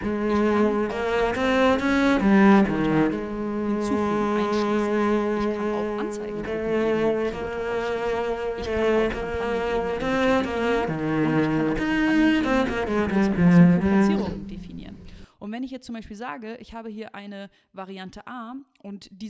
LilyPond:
\new Staff \with { instrumentName = "cello" } { \time 4/4 \tempo 4 = 135 gis2 ais4 c'4 | cis'4 g4 dis4 gis4~ | gis1~ | gis2~ gis8 a4.~ |
a8 ais2. a8~ | a8 ais2 c'4 ais8~ | ais8 dis2 dis'4. | c'8 ais8 gis8 g8 f4 g4 | }